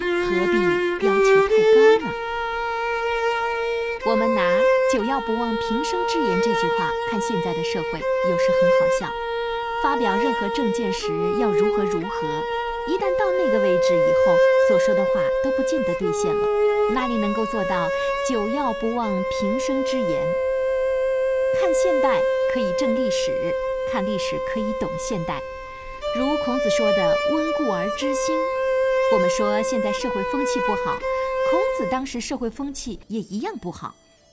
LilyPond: \new Staff \with { instrumentName = "violin" } { \time 4/4 \tempo 4 = 60 f'4 g'8 a'8 ais'2 | c''4 ais'2. | c''4 ais'2 gis'4 | ais'4 c''2. |
gis'4 cis''2 c''4~ | c''1~ | c''2 d''2 | c''2 b'4 c''4 | }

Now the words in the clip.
何必要求太高呢？我们拿“久要不忘平生之言”这句话看现在的社会，有时很好笑。发表任何政见时要如何如何，一旦到那个位置以后，所说的话都不见得兑现了，哪里能够做到“久要不忘平生之言”？看现代。可以正历史，看历史可以懂现代。如孔子说的“温故而知新”，我们说现在社会风气不好，孔子当时社会风气也一样不好。